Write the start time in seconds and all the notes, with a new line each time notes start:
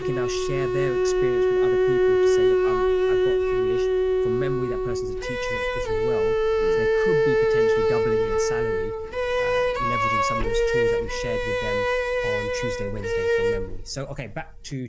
0.00 F#4
5.21 B4
5.85 A4
9.12 B4
9.75 C#5
10.43 A#4
11.08 B4
13.02 A#4